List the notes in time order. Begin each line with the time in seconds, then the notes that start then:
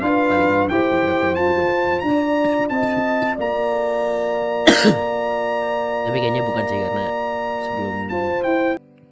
0.00 D4 F4 B4 F5
0.68 E4 G4 C5 G5
1.35 F4 A5
1.99 D4 A#5
2.06 D5
2.68 C4 D#5 A5
3.35 A#3 D5 A#5
8.08 F4 C5 A5
8.43 E4 G5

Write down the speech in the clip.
lah paling untuk beberapa minggu ke depan. Tapi kayaknya bukan sih karena sebelum